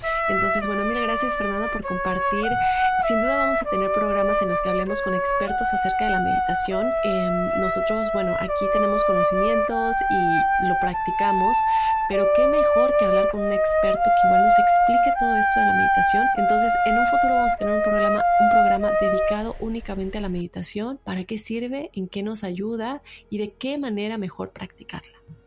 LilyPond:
\new Staff \with { instrumentName = "flute" } { \time 4/4 \tempo 4 = 99 e''4 d''2 cis''4 | fis''4 e''4 d''2 | cis''4 fis''2 e''4~ | e''2 d''2 |
g''2 a''2 | d''2 dis''4 f''4~ | f''4 g''2 f''4~ | f''4 dis''4 f''4 dis''4 | }